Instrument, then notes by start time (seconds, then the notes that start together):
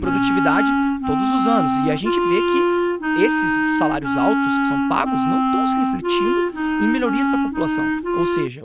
clarinet
0.00 C#4
0.99 C4
2.02 F4
2.99 D#4
4.00 C#4
5.02 C4
6.01 F4
6.51 D#4
7.01 C#4
7.50 D#4
8.01 F4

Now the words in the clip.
produtividade todos os anos. E a gente vê que esses salários altos que são pagos não estão se refletindo em melhorias para a população. Ou seja,